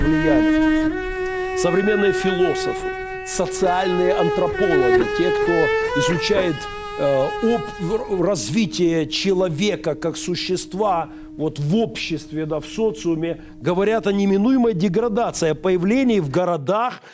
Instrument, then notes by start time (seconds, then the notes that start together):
cello
0.00 D#4
0.90 F#4
3.64 G#4
4.54 F#4
5.01 G#4
5.45 A4
5.88 B4
6.13 A4
6.39 G#4
8.19 D#4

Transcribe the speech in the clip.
влияние. Современные философы, социальные антропологи, те, кто изучает э, об развитие человека как существа вот в обществе, да, в социуме, говорят о неминуемой деградации, о появлении в городах